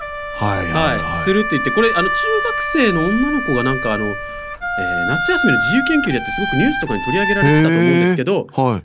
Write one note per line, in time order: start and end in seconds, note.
0.00 4.56 D5
4.60 6.09 F5
6.09 6.85 G5
6.86 7.62 A5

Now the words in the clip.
はいははいい。はい、するって言ってこれあの中学生の女の子がなんかあの、えー夏休みの自由研究でやってすごくニュースとかに取り上げられてたと思うんですけどはい。